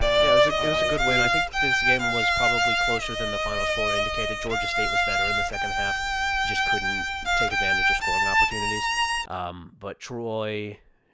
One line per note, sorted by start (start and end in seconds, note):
0.01 0.49 D5
0.49 0.97 D#5
0.97 1.47 F5
1.52 1.99 G5
1.99 2.99 F5
2.99 4.49 D#5
4.49 5.49 F5
5.52 7.25 G5
7.25 7.50 F5
7.50 8.00 G5
8.00 8.50 A5
8.50 9.25 A#5